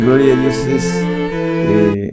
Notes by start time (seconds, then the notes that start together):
0.00 A3 C4 E4 A4
0.64 F3 A4
0.99 D4
1.30 E3 E4 B4
1.66 G#4